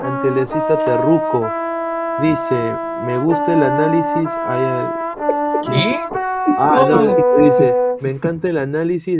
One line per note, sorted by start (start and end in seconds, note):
0.00 0.47 C#4
0.51 1.41 D#4
1.41 3.28 E4
3.30 4.24 D4
4.24 5.17 E4
5.18 5.65 D4
5.65 6.12 E4
6.13 7.04 F#4
7.04 7.98 B3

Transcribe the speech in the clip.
antilecista terruco. Dice, me gusta el análisis. ay, ay. ¿Qué? Ah, no, No. dice, me encanta el análisis